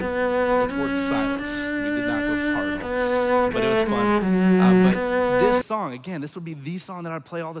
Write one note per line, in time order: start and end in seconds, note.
0.00 0.69 B3
0.69 1.38 C#4
1.38 2.79 D4
2.81 3.51 B3
3.52 3.86 A3
3.86 4.21 G#3
4.21 4.92 F#3
4.93 5.61 B3